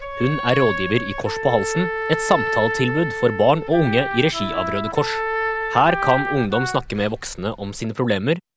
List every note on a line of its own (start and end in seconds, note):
0.00 1.24 C#5
1.24 3.71 A4
3.71 4.32 G4
4.32 4.94 E4
4.94 5.83 A4
5.83 6.45 G4
6.51 6.82 F#4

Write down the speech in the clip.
Hun er rådgiver i Kors på halsen, et samtaletilbud for barn og unge i regi av Røde Kors. Her kan ungdom snakke med voksne om sine problemer,